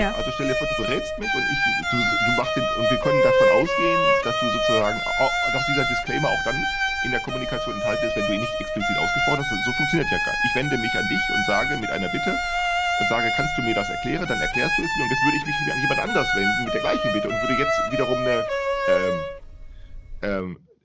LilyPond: \new Staff \with { instrumentName = "violin" } { \time 4/4 \tempo 4 = 99 dis''2 g''4 f''4 | dis''4 c''4 cis''4 dis''4 | f''2 g''2 | dis''2~ dis''8 f''4 fis''8~ |
fis''8 gis''4 fis''2 f''8~ | f''2.~ f''8 fis''8 | gis''8 a''4 gis''4 fis''4 dis''8~ | dis''8 e''4 dis''4 cis''4. | }